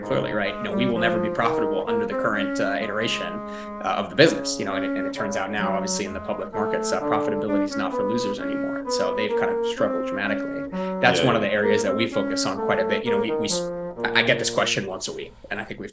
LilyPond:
\new Staff \with { instrumentName = "bassoon" } { \time 4/4 \tempo 4 = 129 gis,4 gis8 g8 f4 dis4 | ais8 c'8 cis'4 gis2~ | gis4 cis4 cis'4 cis4 | fis4 gis4 a4 d4 |
d'8 cis'8 b4 cis'4 b4 | ais4 c'4 cis'4 fis4 | gis4 ais8 c'8 cis'4 a4 | ais8 dis8 f4 ais,2 | }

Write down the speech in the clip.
clearly right you know we will never be profitable under the current uh, iteration uh, of the business you know and it, and it turns out now obviously in the public markets uh, profitability is not for losers anymore and so they've kind of struggled dramatically that's yeah, one of the areas that we focus on quite a bit you know we, we I get this question once a week, and I think we've